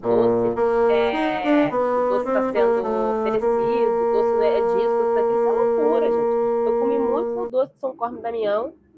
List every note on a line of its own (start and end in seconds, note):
0.03 0.55 A#2
0.55 1.12 A#3
1.12 1.40 D#4
1.44 1.70 D4
1.70 2.24 B3
2.24 2.53 C4
2.54 2.82 A#3
2.82 3.38 A3
3.40 7.50 A#3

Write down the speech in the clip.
doce é, o doce está sendo oferecido, o doce não é disso, doce daquilo, isso é loucura, gente. Eu comi muito doce de São Corno Damião,